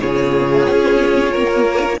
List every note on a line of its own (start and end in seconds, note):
0.00 0.67 C#3
0.00 1.98 F4
0.00 1.32 G#4
0.00 1.98 C#5
0.69 1.34 C#4
1.32 1.98 A#3
1.32 1.98 A#4